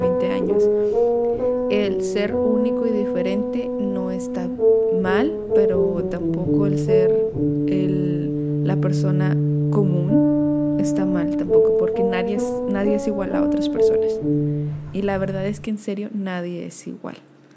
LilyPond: \new Staff \with { instrumentName = "tuba" } { \time 4/4 \tempo 4 = 131 b4 gis4 ais4 b4 | fis4 b2.~ | b2 a4 gis4 | a8 g8 fis8 e8 d4 a4 |
d1~ | d2 d'2~ | d'4 a4 ais4 b4 | cis'4 d'4 a4 d4 | }